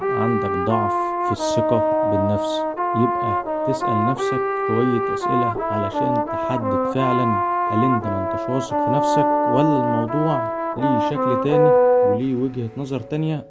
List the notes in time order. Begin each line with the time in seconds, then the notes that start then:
0.00 G4
0.69 F4
1.38 D#4
2.76 F4
3.45 D#4
3.80 F4
4.17 G4
5.20 F4
5.58 E4
5.92 D4
6.26 E4
6.61 C4
6.96 F4
8.01 E4
8.69 D4
10.07 E4
10.79 D4
11.13 C4
11.50 B3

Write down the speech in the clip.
عندك ضعف في الثقة بالنفس. يبقى تسأل نفسك شوية أسئلة علشان تحدد فعلا هل أنت ما أنتش واثق في نفسك ولا الموضوع ليه شكل تاني وليه وجهة نظر تانية